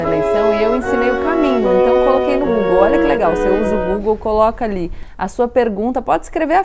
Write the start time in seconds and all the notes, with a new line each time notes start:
0.00 C#4 E4 G#4 E5
0.80 A#3 C#4 F#4 F#5
1.21 E5
1.61 B3 D#5
2.41 F#3 A#3 C#5
2.78 E4
3.19 G#3 B3 D#4 B4
3.61 F#3 D#4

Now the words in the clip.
eleição e eu ensinei o caminho. Então coloquei no Google. Olha que legal, você usa o Google, coloca ali a sua pergunta, pode escrever a